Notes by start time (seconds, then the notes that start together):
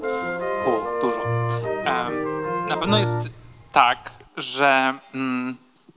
0.00 A3 C4 C5 F5
0.21 F3
0.38 G3 F4 D#5
0.61 A3
0.81 A#3 A#4 D5
1.23 A#2
1.62 G3 D#4 D#5
1.82 F3 F4 A4
2.04 D#3 G4 A#4 D5
2.25 C5
2.43 F3 F4
2.63 A4
2.73 D#4
2.84 A#2 D4 F4 A#4